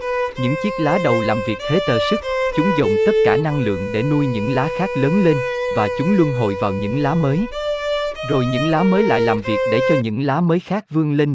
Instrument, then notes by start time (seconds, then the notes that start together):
violin
0.00 B4
0.35 C5
1.59 D5
2.22 C5
2.51 B4
2.82 A4
3.48 B4
7.51 D5
8.15 D#5
8.76 A#4
9.43 C5